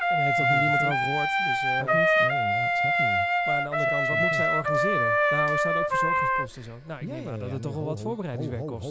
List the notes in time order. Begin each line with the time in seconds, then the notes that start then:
0.00 F5
0.90 G5
1.87 D#5
2.29 F5
3.71 E5
4.64 D5
5.90 C5